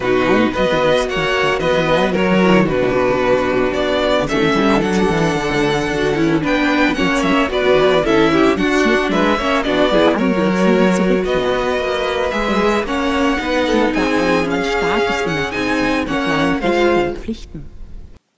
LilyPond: <<
  \new Staff \with { instrumentName = "violin" } { \time 4/4 \tempo 4 = 112 b'4 dis''4 fis''4 dis''4 | cis''4 b'2 d''4 | e''4 fis''2. | g''4 fis''8 e''8 d''4 e''4 |
fis''4 e''4 d''4 cis''4~ | cis''4 dis''2 e''4 | fis''2 gis''4 f''4~ | f''8 fis''8 gis''4 fis''4 f''4 | }
  \new Staff \with { instrumentName = "violin" } { \time 4/4 fis'4 b'4 cis''4 b'4 | ais'4 fis'2. | a'1 | b'4 cis''4 b'4 a'8 g'8 |
fis'4 b'8 cis''8 fis'8 gis'8 ais'4~ | ais'4 b'2. | cis''4 b'8 a'8 gis'2~ | gis'2 cis''4 c''4 | }
  \new Staff \with { instrumentName = "viola" } { \time 4/4 dis'4 fis'2.~ | fis'8 e'8 d'2. | cis'4 d'2 fis'8 e'8 | d'4 cis'4 fis'4 e'4 |
d'4. cis'8 d'8 e'8 fis'4~ | fis'2. gis'4 | cis'4 dis'2 cis'4~ | cis'4 dis'4 cis'4 f'4 | }
  \new Staff \with { instrumentName = "cello" } { \time 4/4 b,4 b4 ais4 b4 | fis4 b,2 b4 | a8 g8 fis8 e8 d4 d'8 cis'8 | b4 ais4 b4 cis'4 |
d'4 gis8 ais8 b4 fis4~ | fis4 b4 ais4 gis4 | ais4 b4 c'4 cis'4~ | cis'4 c'4 ais4 gis4 | }
>>